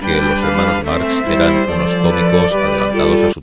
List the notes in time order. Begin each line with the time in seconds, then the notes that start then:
0.00 G3 D4 B4 G5
0.41 F5
0.81 A3 C4 C5 E5
1.24 G3 E4
1.67 F3 A4 D5
2.08 B4
2.31 A4
2.49 G3 G4 B4
2.92 F4 A4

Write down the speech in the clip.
que los hermanos Marx eran unos cómicos adelantados a su